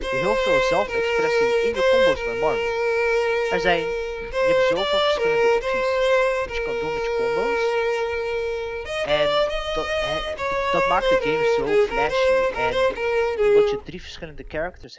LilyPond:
\new Staff \with { instrumentName = "violin" } { \time 4/4 \tempo 4 = 139 c''2 ais'2 | c''4 ais'2.~ | ais'2 c''4 d''4 | ais'4 c''2 ais'4~ |
ais'1~ | ais'8 dis''8 d''4 dis''2 | cis''4. c''8 ais'4 gis'8 ais'8 | c''4 ais'8 c''8 ais'4 gis'4 | }